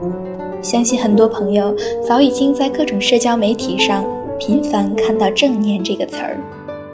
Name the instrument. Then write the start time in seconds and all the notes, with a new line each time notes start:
tuba
0.00 F#3
0.88 B3
1.12 A#3
1.34 G#3
1.80 A#3
2.23 B3
3.59 C4
4.01 B3
4.25 C#4
4.48 D4
4.92 A3